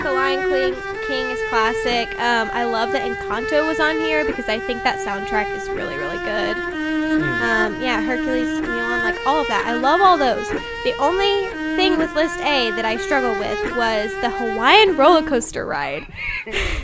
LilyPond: \new Staff \with { instrumentName = "cello" } { \time 4/4 \tempo 4 = 125 fis'4. g'8 a'2 | g'2. a'4~ | a'4 g'2. | f'2 dis'4 f'4 |
dis'2 f'4 ais'4 | dis'8 f'8 g'8 gis'8 ais'2 | dis'4 f'2 g'4 | gis'8 f'8 g'2 dis'4 | }